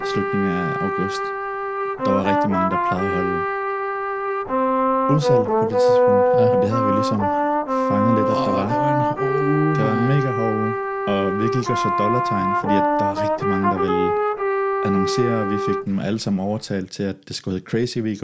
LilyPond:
\new Staff \with { instrumentName = "trombone" } { \time 4/4 \tempo 4 = 121 g'1 | c'8 d'8 e'8 f'8 g'2~ | g'4 c'4. b8 a8 b8~ | b4. c'4 d'4 c'8~ |
c'4. d'4 g'4.~ | g'2.~ g'8 f'8~ | f'4. d'4 dis'8 g'8 f'16 g'16 | gis'4 g'2. | }